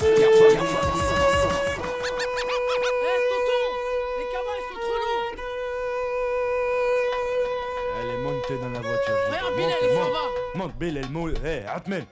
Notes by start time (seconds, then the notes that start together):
0.00 A4
0.58 C#5
1.79 B4
4.73 A#4
5.37 B4
8.82 C#5
9.41 B4